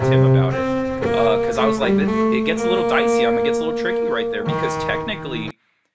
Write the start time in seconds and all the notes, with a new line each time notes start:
0.00 C3
0.51 C4
1.04 A#3
1.56 A3
1.84 G3
2.06 A3
2.57 A#3
4.47 D#3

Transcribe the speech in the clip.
Tim about it, uh, because I was like, it, it gets a little dicey. I mean, it gets a little tricky right there because technically,